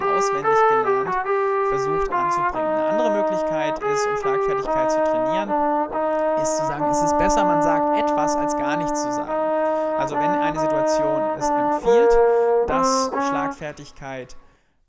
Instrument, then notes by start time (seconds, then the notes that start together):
trombone
0.00 G4
0.43 A4
0.85 G4
1.06 F#4
1.25 G4
2.11 F4
2.53 D#4
3.80 G#4
4.21 G4
4.66 D#4
5.47 D4
5.93 D#4
6.77 D4
9.27 D#4
10.13 D4
10.54 D#4
11.39 D4
11.83 A#3
12.69 C4
13.13 C#4